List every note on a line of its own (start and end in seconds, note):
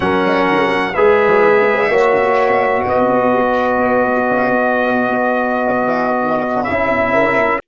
0.00 0.95 F#3
0.00 0.93 C#4
0.00 0.94 A#4
0.00 0.94 F#5
0.94 1.87 G#3
0.94 1.90 G#4
0.94 1.89 B4
0.94 2.84 E5
1.87 2.83 A#3
1.87 6.66 F#4
1.87 2.86 C#5
2.85 6.66 B3
2.85 7.12 B4
2.85 6.64 D#5
6.64 7.60 C#4
6.64 7.60 E4
6.64 7.59 E5
7.12 7.60 A#4